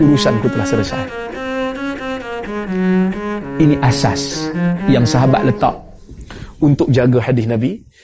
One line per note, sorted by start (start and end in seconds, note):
0.00 0.43 G#3
0.43 0.88 C#4
0.89 1.08 C4
1.08 1.30 A#3
1.35 1.75 C4
1.75 1.98 C#4
1.99 2.21 C4
2.21 2.43 A#3
2.45 2.67 G#3
2.67 3.12 F#3
3.13 3.42 G#3
3.42 4.31 C#3
4.33 4.54 D#3
4.54 4.76 F3
4.80 4.99 G3
4.99 5.21 D#3
5.21 5.65 G#3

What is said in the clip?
Urusanku telah selesai. Ini asas yang sahabat letak untuk jaga hadis Nabi.